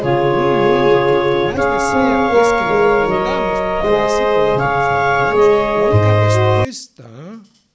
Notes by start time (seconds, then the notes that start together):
0.00 C#3 F4 G#4 C#5
1.53 C#4 G#4 C#5 F5
1.92 C4
2.29 A#3 A#4
2.68 G#3
3.05 F#3 D#5
3.82 G#3 G#4 C5
4.54 C#3 C#5 F5
5.31 G#3 D#5
5.91 G#2 C5
6.29 F#4